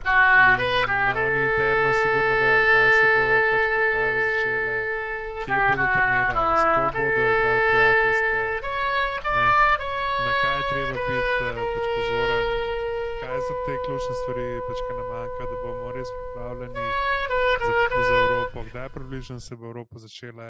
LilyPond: \new Staff \with { instrumentName = "oboe" } { \time 4/4 \tempo 4 = 104 fis'4 b'8 g'8 a'2~ | a'1~ | a'4. g'8 fis'4 e'4 | a'2. cis''4 |
d''4 cis''2 b'4 | ais'2. b'4~ | b'1~ | b'4 cis''4 b'8 ais'8 b'4 | }